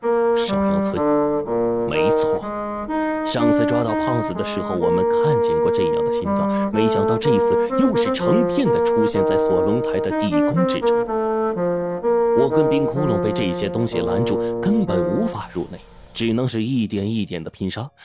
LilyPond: \new Staff \with { instrumentName = "bassoon" } { \time 4/4 \tempo 4 = 125 ais4 g4 d4 ais,4 | dis4 gis4 dis'4 d'4 | dis'4 gis4 ais2~ | ais4 g4 a4 ais4 |
c'8 ais16 c'16 f4 ais4 dis4~ | dis4 dis'8 d'8 c'8 ais8 a4 | f4 ais4 dis4 f4~ | f4 ais,2 f4 | }